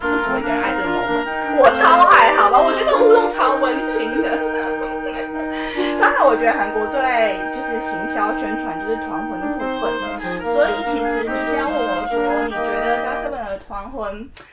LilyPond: <<
  \new Staff \with { instrumentName = "flute" } { \time 4/4 \tempo 4 = 144 ais'4 f''2 g''4 | f''8 dis''8 d''4 dis''4 f''4 | g''1~ | g''4.~ g''16 gis''4 g''4~ g''16~ |
g''1~ | g''1 | f''8 g''16 gis''16 f''2 dis''4 | f''2 dis''2 | }
  \new Staff \with { instrumentName = "oboe" } { \time 4/4 f'4 ais'2. | c''4 d''4 c''4 ais'4~ | ais'1~ | ais'1~ |
ais'1~ | ais'2. c''4~ | c''8 gis'8 ais'4. gis'8 g'4 | c''4 ais'8 gis'8 g'2 | }
  \new Staff \with { instrumentName = "clarinet" } { \time 4/4 d'8 c'8 d'8 dis'8 f'8 d'8 dis'8 d'8 | c'4 g'2 f'4 | dis'1~ | dis'4.~ dis'16 f'4 dis'4~ dis'16~ |
dis'1~ | dis'1~ | dis'2 d'4 dis'4~ | dis'4 d'4 ais2 | }
  \new Staff \with { instrumentName = "bassoon" } { \time 4/4 ais8 a8 ais8 c'8 d'8 ais8 dis'4 | a4 b4 c'4 d'4 | dis'2 dis2~ | dis8. dis'4 d'4 dis'4~ dis'16~ |
dis'1~ | dis'2~ dis'8 d'8 c'8 ais8 | gis8 f8 ais8 gis8 ais4 c'8 ais8 | gis4 ais4 dis2 | }
>>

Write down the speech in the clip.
不止我一个人爱这个 moment，我超爱，好吧？我觉得互动超温馨的。当然，我觉得韩国最爱就是行销宣传，就是团魂的部分了。所以，其实你现在问我说，你觉得 GOT7 的团魂